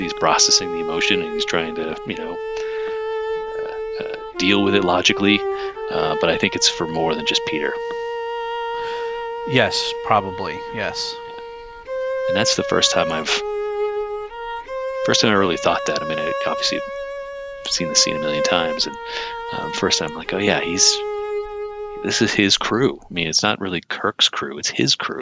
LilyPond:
\new Staff \with { instrumentName = "violin" } { \time 4/4 \tempo 4 = 86 gis'2. a'4~ | a'2~ a'16 f'4 g'8.~ | g'16 a'4 ais'2~ ais'8.~ | ais'1~ |
ais'4 c''4 cis''4 gis'4~ | gis'8 ais'8 c''4 cis''2~ | cis''4. c''4. ais'4~ | ais'4 gis'2. | }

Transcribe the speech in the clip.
He's processing the emotion and he's trying to you know uh, uh, deal with it logically. Uh, but I think it's for more than just Peter. Yes. Probably. Yes. And that's the first time I've first time I really thought that. I mean, I obviously seen the scene a million times, and um, first time I'm like, oh yeah, he's this is his crew. I mean, it's not really Kirk's crew; it's his crew.